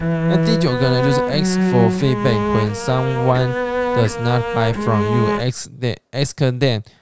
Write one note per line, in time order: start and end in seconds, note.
0.00 0.66 E3
0.67 1.32 B3
1.32 1.99 F#3
2.02 2.67 G#3
2.67 3.34 A#3
3.37 4.05 B3
4.06 4.73 A#3
4.75 5.41 G#3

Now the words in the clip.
那第九个呢，就是 ask for feedback when someone does not buy from you. Ask them, ask them